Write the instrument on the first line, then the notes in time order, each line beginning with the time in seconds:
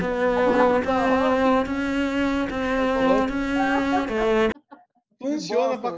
cello
0.00 B3
0.84 C4
1.66 C#4
2.49 C4
3.28 C#4
4.08 A3